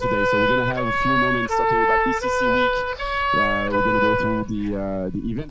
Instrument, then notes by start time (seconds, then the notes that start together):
oboe
0.00 B4
0.75 C#5
1.49 A4
2.21 B4
2.99 C#5
3.71 B4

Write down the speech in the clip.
today. So we're gonna have a few moments talking about EthCC week. Uh, we're gonna go through the uh, the event